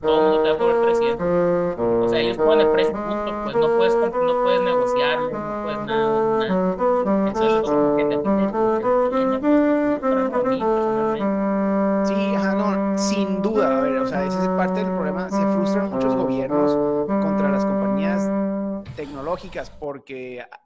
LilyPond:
\new Staff \with { instrumentName = "bassoon" } { \time 4/4 \tempo 4 = 102 dis4 ais4 f4 ais,4 | dis4 gis4 ais4 b4~ | b4 gis4 a4 fis8 b8 | g8 a8 d4 g8 a8 b8 c'8 |
d'4 c'8 b16 c'16 a4 g4~ | g2. c'4 | fis2 g4 c4 | d4 g2. | }